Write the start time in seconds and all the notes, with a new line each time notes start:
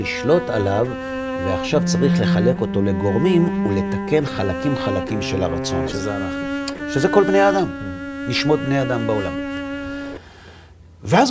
0.00 B3
0.85 C4
1.71 F3
2.55 G3
4.23 C4
5.10 C3
5.90 C#4
6.78 D4
7.61 C#4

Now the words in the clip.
לשלוט עליו, ועכשיו צריך לחלק אותו לגורמים ולתקן חלקים חלקים של הרצון שזה הזה. שזה אנחנו. שזה כל בני האדם, mm-hmm. נשמות בני אדם בעולם. ואז